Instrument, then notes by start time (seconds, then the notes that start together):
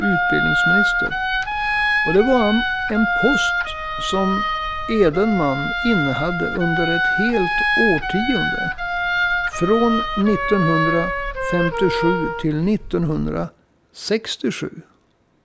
oboe
0.00 F5
1.09 F#5
1.46 G#5
2.18 F#5
2.93 F5
3.64 D#5
5.12 F5
6.59 F#5
7.32 G#5
8.01 F#5
8.77 F5
9.52 D#5
10.24 C#5
11.34 C5
11.71 A#4